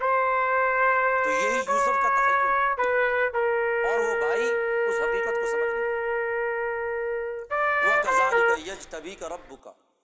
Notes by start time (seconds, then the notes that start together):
0.00 C5
1.66 C#5
2.77 B4
3.33 A#4
7.50 D5
8.06 C5
8.31 A#4